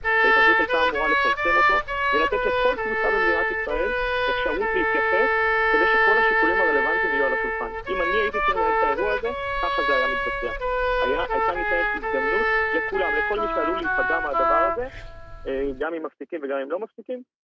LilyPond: \new Staff \with { instrumentName = "oboe" } { \time 4/4 \tempo 4 = 130 a'4. b'8 cis''4 d''4 | cis''4 b'4 a'2 | b'2 a'2~ | a'1~ |
a'4 cis''4 d''8 a'4 b'8 | cis''2. b'4~ | b'8 a'8 gis'4 a'2 | gis'4 e'4 fis'4 e'4 | }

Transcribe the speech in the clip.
שההתאחדות הייתה אמורה לפרסם אותו, ולתת לכל קבוצה במדינת ישראל אפשרות להתייחס, כדי שכל השיקולים הרלוונטיים יהיו על השולחן. אם אני הייתי צריך לנהל את האירוע הזה, ככה זה היה מתבצע. היה, הייתה ניתנת הזדמנות לכולם, לכל מי שעלול להיפגע מהדבר הזה, אה, גם אם מפסיקים וגם אם לא מפסיקים,